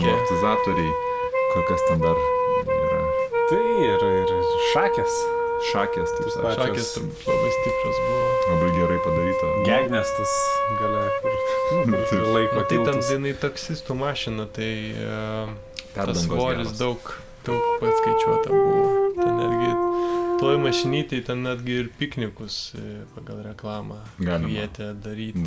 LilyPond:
\new Staff \with { instrumentName = "saxophone" } { \time 4/4 \tempo 4 = 91 b'2 c''4 b'4 | c''4 ais'2.~ | ais'2. c''4~ | c''2. cis''4~ |
cis''4 c''4 cis''2 | c''1~ | c''2~ c''8 ais'8 a'4 | g'4 f'2. | }